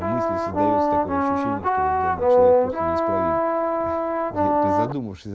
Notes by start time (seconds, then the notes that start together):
0.00 E4
0.54 D4
1.07 C#4
1.64 F#4
2.17 B3
2.72 E4
4.34 D4